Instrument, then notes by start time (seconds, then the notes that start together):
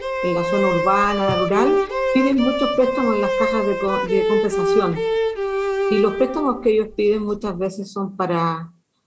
violin
0.00 C5
1.08 D5
1.51 G4
1.90 C5
2.38 D5
2.80 C5
3.87 B4
4.07 A4
4.50 G4
4.95 A4
5.36 G4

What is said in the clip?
en la zona urbana, rural, piden muchos préstamos en las cajas de, de, compensación. Y los préstamos que ellos piden muchas veces son para,